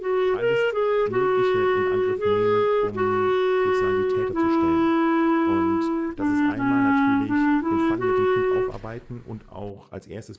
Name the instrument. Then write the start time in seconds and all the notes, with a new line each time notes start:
clarinet
0.00 F#4
0.37 A#4
0.72 G#4
1.10 F#4
2.17 G#4
2.94 F#4
4.32 E4
6.17 D4
6.54 C#4
7.26 D4
7.61 E4
7.97 F#4